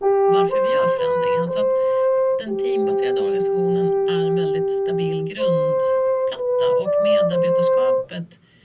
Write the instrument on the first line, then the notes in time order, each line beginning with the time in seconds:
horn
0.01 G4
0.49 C5
0.97 B4
1.47 C5
2.47 G4
5.37 C5
6.35 B4
6.84 D5
7.30 C5